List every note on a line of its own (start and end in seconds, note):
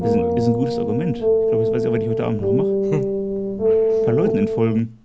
0.00 1.20 A#3
1.20 2.40 A3
2.40 3.58 G3
3.58 4.78 A3